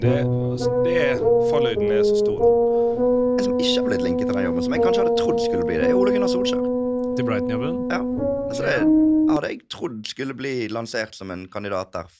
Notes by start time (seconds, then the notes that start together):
0.02 B2
0.59 B3
1.20 A#3
1.74 G#3
2.39 A#3
2.96 B3
4.75 A#3
5.79 B3
8.17 C#4
8.77 D#4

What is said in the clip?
Det, det er Falløyden er så stor, da. En som ikke har blitt linket til den jobben, som jeg kanskje hadde trodd skulle bli det, er Ole Gunnar Solskjær. Til Brighton-jobben? Ja, altså det hadde jeg trodd skulle bli lansert som en kandidat der.